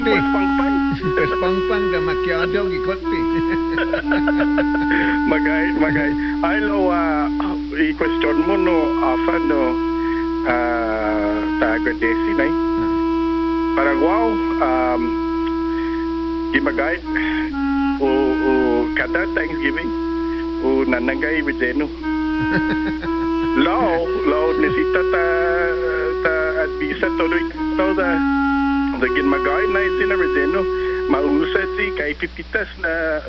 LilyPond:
\new Staff \with { instrumentName = "clarinet" } { \time 4/4 \tempo 4 = 60 cis'4 fis'2 e'4 | d'1 | e'2. dis'4 | e'1~ |
e'4 dis'8 cis'8 dis'4 e'4~ | e'2 dis'4 e'4 | fis'2. e'8 dis'8 | cis'4 fis'2. | }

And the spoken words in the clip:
kotti. pues pangpang. Pues pang pang da makiado gi kotti. magay magay ay lo uh, i question mo no afa no uh, ta agradeci nay Paraguaw um gimagay o o kada Thanksgiving o nanangay with Zeno Lao, lao necesita ta ta advisa todo ito da da ginmagay na izin na Rezeno mausad si kay pipitas na